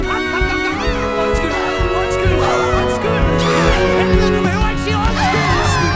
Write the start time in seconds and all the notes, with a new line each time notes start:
0.00 D#4 F#4 F#5
0.75 G#3 G#4 B4 E5
1.49 A#3 F#4 C#5
2.27 B3 D#5
2.64 B4
2.99 E3 G#4 C#5
3.73 F#3 F#4 A#4
4.12 G#4